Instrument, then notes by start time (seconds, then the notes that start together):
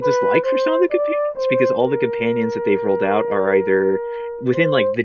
horn
0.00 B4
0.43 C5
0.90 D5
1.35 C5
1.79 A#4
4.51 C5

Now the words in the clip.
dislike for some of the companions because all the companions that they've rolled out are either within like the